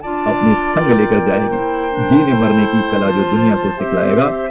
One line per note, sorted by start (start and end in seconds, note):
0.00 0.78 D4
0.00 1.53 F4
0.00 1.50 D5
0.00 0.75 A5
0.78 2.28 A#3
0.78 3.03 G5
1.50 1.91 E4
1.50 4.50 C5
1.91 2.27 D4
2.27 3.02 A3
2.27 3.02 E4
3.02 3.77 F3
3.02 3.75 F4
3.02 3.78 A5
3.75 4.50 C4
3.75 4.50 G4
3.75 4.50 E5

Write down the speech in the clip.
अपने संग लेकर जाएगी। जीने मरने की कला जो दुनिया को सिखलाएगा,